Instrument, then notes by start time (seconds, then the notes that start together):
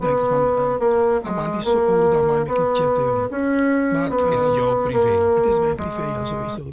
bassoon
0.00 B3
0.79 A#3
1.24 G#3
1.64 A#3
2.47 B3
3.30 C#4
4.09 B3
4.92 A#3
5.78 G#3